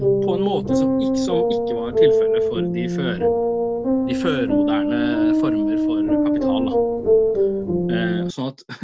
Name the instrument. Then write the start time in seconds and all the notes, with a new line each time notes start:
tuba
0.00 G3
0.67 C4
1.29 A#3
1.93 A3
2.54 F3
3.20 A#3
3.84 C4
4.49 D4
5.11 D#4
6.08 D4
6.40 C4
6.71 A#3
7.04 A3
7.35 G3
7.67 F3